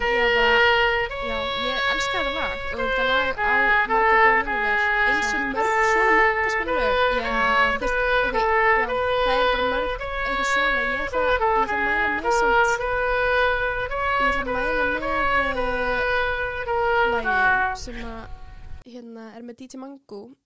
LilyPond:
\new Staff \with { instrumentName = "oboe" } { \time 4/4 \tempo 4 = 108 ais'2 cis''2~ | cis''4 c''4 gis'4 a'4 | gis'2 a'2 | b'4 cis''4 b'4 a'4 |
b'2 cis''2 | b'8 a'8 gis'4 ais'4 b'4~ | b'4 cis''4 b'4 cis''4 | b'2 ais'4 fis'4 | }